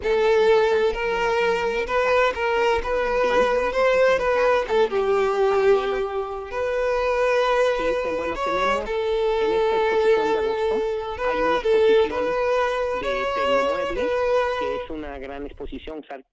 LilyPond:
\new Staff \with { instrumentName = "violin" } { \time 4/4 \tempo 4 = 129 a'2 ais'2 | b'4 ais'4 b'2 | c''4 b'4 a'8 g'4.~ | g'2 b'2~ |
b'2 cis''4 a'4~ | a'1 | b'4 a'4 b'2 | cis''2 b'2 | }